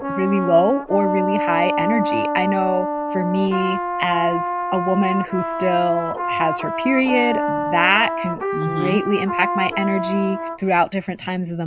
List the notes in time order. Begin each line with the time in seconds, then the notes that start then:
0.00 C#4
0.87 D4
3.51 F4
5.28 E4
6.17 F4
6.59 E4
7.07 D4
7.92 E4
8.40 G4
9.27 F4
9.71 E4